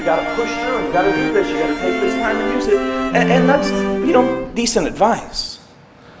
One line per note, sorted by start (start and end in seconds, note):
0.00 0.90 A#3
0.00 0.91 D4
0.00 1.80 A#4
0.00 0.89 F5
0.91 1.36 D#3
0.91 1.34 D#4
0.91 1.31 G5
1.31 1.79 A#3
1.31 1.78 D4
1.31 2.65 F5
1.79 2.24 A3
1.79 2.24 C4
1.79 2.24 A4
2.24 2.69 B3
2.24 2.69 D4
2.24 3.13 G4
2.70 3.34 C4
2.70 3.11 C4
2.70 3.12 E5
3.11 3.55 F3
3.11 3.57 A4
3.11 4.01 D5
3.34 3.44 B3
3.44 3.55 A3
3.56 4.02 G3
3.56 4.01 B3
3.56 4.46 G4
4.01 4.48 C3
4.01 4.46 E4
4.01 4.50 C5